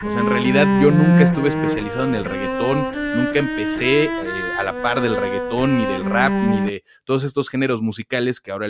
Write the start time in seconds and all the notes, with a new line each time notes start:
0.01 G#3
0.44 G3
0.88 F3
1.33 D#3
1.80 A#3
2.27 C4
2.93 D4
3.34 D#4
3.82 E4
4.25 F4
4.67 B3
5.60 C4
6.01 G3